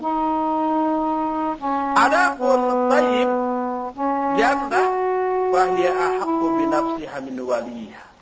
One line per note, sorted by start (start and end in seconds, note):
0.00 1.56 D#4
1.57 2.35 C#4
2.36 3.92 B3
3.93 4.70 C#4
4.70 6.20 F#4
6.20 6.98 E4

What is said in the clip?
Adapun sayyib janda fahiya ahaqqu bi nafsiha min waliha.